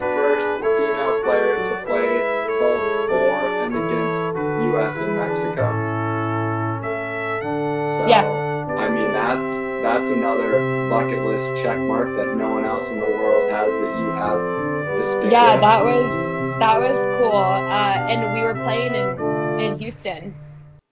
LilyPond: <<
  \new Staff \with { instrumentName = "trumpet" } { \time 4/4 \tempo 4 = 97 b'4 cis''4 d''4 e''4 | cis''4 d''4 cis''4 b'4~ | b'4 a'2 e''4 | fis''2 d''4 e''4~ |
e''2.~ e''8 d''8 | e''2. d''4~ | d''4 e''2 d''4 | e''4 f''4 e''4 d''4 | }
  \new Staff \with { instrumentName = "horn" } { \time 4/4 fis'8 gis'8 a'2 b'4 | a'4. gis'8 a'2 | gis'4 e'2 a'4~ | a'2 g'2~ |
g'1~ | g'4 b'4 e'4 a'4 | g'1~ | g'2. f'4 | }
  \new Staff \with { instrumentName = "trombone" } { \time 4/4 d'4 e'4 fis'4 e'4~ | e'4 d'4 e'4 fis'4 | e'8 d'8 cis'2. | d'2. c'4~ |
c'1~ | c'4 b4 c'2 | b4 c'2 b4 | c'4 d'4 c'8 b8 a4 | }
  \new Staff \with { instrumentName = "tuba" } { \time 4/4 b4 a4 gis8 fis8 gis4 | a8 gis8 fis4 e4 d4 | e4 a,2 a4 | d2 b4 c'4~ |
c'4 c2 c'4~ | c'8 b8 a8 gis8 a8 e8 f8 d8 | g4 c8 d8 e8 c8 g4 | c4 b,4 c4 d4 | }
>>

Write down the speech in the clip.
first female player to play both for and against U.S. and Mexico. So Yeah. I mean that's that's another bucket list check mark that no one else in the world has that you have distinguished. Yeah, that was that was cool. Uh, and we were playing in in Houston,